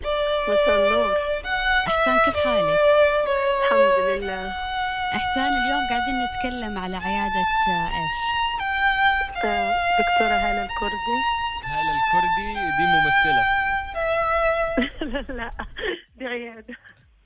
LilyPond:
\new Staff \with { instrumentName = "violin" } { \time 4/4 \tempo 4 = 129 d''2. fis''4 | e''4 d''2 cis''4~ | cis''4 fis''2.~ | fis''2. a''4~ |
a''4 ais''4. g''4. | f''2. ais''4~ | ais''4 a''2 g''4~ | g''2 e''2 | }